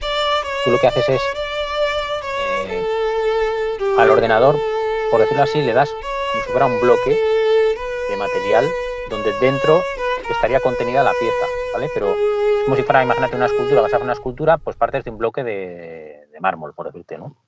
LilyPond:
\new Staff \with { instrumentName = "violin" } { \time 4/4 \tempo 4 = 135 d''4 cis''4 d''8 cis''8 d''4~ | d''4 cis''4 a'2~ | a'8 g'4 a'2~ a'8~ | a'4. cis''4 b'4. |
a'4. b'2~ b'8~ | b'8 cis''2 b'8 ais'8 b'8~ | b'2. gis'4~ | gis'4 ais'4 gis'2 | }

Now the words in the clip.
tú lo que haces es eh, al ordenador por decirlo así, le das como si fuera un bloque de material donde dentro estaría contenida la pieza, ¿vale? Pero Es como si fuera, imagínate una escultura, vas a hacer una escultura, pues partes de un bloque de, mármol, por decirte, ¿no?